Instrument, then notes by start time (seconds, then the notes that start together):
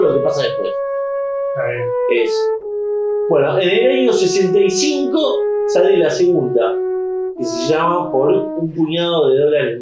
horn
0.00 C#5
1.75 B4
2.17 A4
2.60 G#4
3.48 F#4
5.19 G#4
6.08 F#4
7.36 E4
7.82 D#4